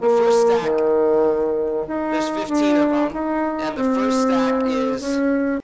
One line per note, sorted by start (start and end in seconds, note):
0.00 0.61 A#3
0.61 1.86 D#3
1.87 2.48 D#4
2.48 3.11 D4
3.13 3.75 D#4
3.75 4.99 C4
4.99 5.60 C#4